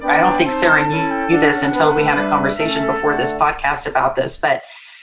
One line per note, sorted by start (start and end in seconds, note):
0.00 0.43 B3
0.00 0.44 D4
0.00 0.41 D5
0.00 0.44 G5
0.41 0.87 C4
0.41 0.87 D#4
0.41 0.84 C5
0.41 1.09 A5
0.87 1.28 C#4
0.87 1.30 E4
0.87 1.72 A4
1.09 1.29 G5
1.28 1.50 D4
1.28 2.58 D4
1.28 2.15 F#5
1.52 1.72 C#4
1.72 1.93 B3
1.72 2.58 B4
1.94 2.15 A3
2.15 2.56 G3
2.15 2.99 E5
2.56 2.99 A3
2.56 3.00 C#4
2.56 3.44 A4
2.99 3.44 D3
2.99 3.43 A3
2.99 3.41 F#5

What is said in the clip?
I don't think Sarah knew this until we had a conversation before this podcast about this, but